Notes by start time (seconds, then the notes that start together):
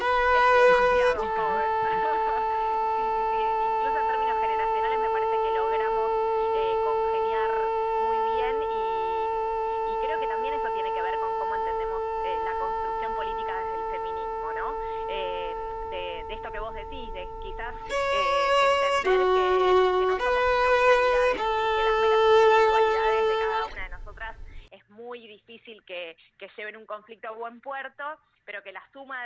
0.00 B4
1.16 A4
17.90 C#5
19.04 F#4
20.19 B4
21.37 A4